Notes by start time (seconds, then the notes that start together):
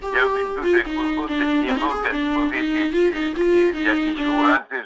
0.02 G4
0.62 F4
0.85 D#4
1.28 D4
1.67 C4
1.76 D#4
1.89 G#4
2.11 D4
2.54 D#4
2.93 F4
3.12 D#4
3.36 F4
3.73 D#4
4.17 D4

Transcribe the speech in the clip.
miałbym duże kłopoty. Nie mogę powiedzieć i jakiejś władzy,